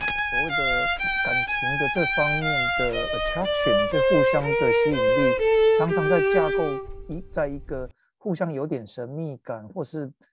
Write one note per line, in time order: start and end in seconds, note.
0.00 0.49 G#5
0.49 0.98 F5
0.98 1.47 G5
1.47 1.95 G#5
1.95 2.41 G5
2.41 2.90 F5
2.92 3.41 D#5
3.44 3.91 D5
3.91 4.40 C5
4.43 4.92 A#4
4.92 5.38 C5
5.38 5.87 A4
5.88 6.86 G4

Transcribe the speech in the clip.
所谓的 感情的这方面的 attraction，就互相的吸引力，常常在架构一，在一个互相有点神秘感，或是